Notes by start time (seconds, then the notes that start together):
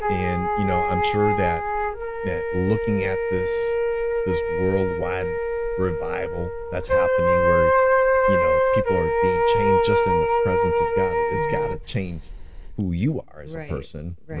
0.00 G#4
1.93 A#4
6.89 C5
8.85 A#4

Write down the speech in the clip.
And you know, I'm sure that that looking at this this worldwide revival that's happening where you know people are being changed just in the presence of God. It's got to change who you are as Right, a person, right.